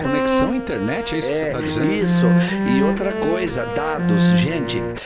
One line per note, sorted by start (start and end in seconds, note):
0.03 0.50 C4
0.50 1.49 A#3
1.49 1.99 D#3
1.99 2.48 F3
2.48 2.97 G3
2.98 3.47 A3
3.48 3.97 A#3
3.97 4.45 F3
4.45 4.95 A#2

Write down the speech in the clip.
Conexão internet, é isso é, que você está dizendo? Isso. E outra coisa, dados. Gente,